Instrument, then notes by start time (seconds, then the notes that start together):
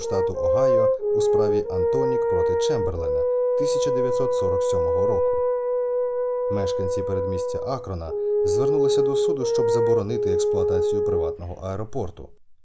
horn
0.00 A#4
0.34 C5
0.99 G#4
1.64 A#4
2.94 B4
8.07 G#4
9.39 A#4
10.05 G#4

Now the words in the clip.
штату Огайо у справі Антонік проти Чемберлена 1947 року. Мешканці передмістя Акрона звернулися до суду, щоб заборонити експлуатацію приватного аеропорту.